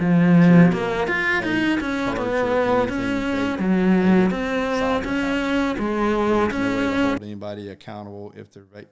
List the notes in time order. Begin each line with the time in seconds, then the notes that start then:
0.00 F3
0.72 A#3
1.07 F4
1.43 D#4
1.80 C#4
2.16 B3
2.88 C#4
3.58 F#3
4.30 C4
5.04 C#4
5.78 G#3
6.51 C#4